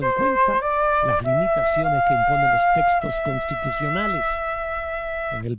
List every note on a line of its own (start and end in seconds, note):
0.01 0.61 C5
0.61 1.21 D5
1.24 1.83 E5
1.83 3.00 F5
3.00 5.42 E5